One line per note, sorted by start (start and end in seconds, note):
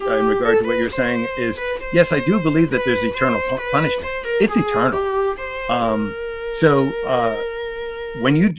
0.00 0.44 G4
0.44 0.64 A4
0.64 0.86 B4
0.91 1.57 C5
1.57 1.79 B4
1.80 2.69 C5
2.71 3.13 B4
3.13 3.57 C5
3.57 4.02 B4
4.02 4.24 C5
4.24 4.46 A#4
4.48 4.92 G#4
4.92 5.36 G4
5.37 5.82 C5
5.84 8.51 A#4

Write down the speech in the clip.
in regard to what you're saying is yes, I do believe that there's eternal pu- punishment. It's eternal. Um, so uh, when you